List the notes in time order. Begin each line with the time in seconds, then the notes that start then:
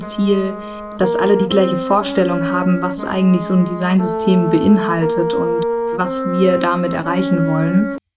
0.00 G#3
1.00 A#3
1.48 C4
1.99 C#4
2.97 G#3
3.97 A3
5.00 A#3
6.00 C4
7.02 C#4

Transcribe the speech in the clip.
Ziel, dass alle die gleiche Vorstellung haben, was eigentlich so ein Designsystem beinhaltet und was wir damit erreichen wollen.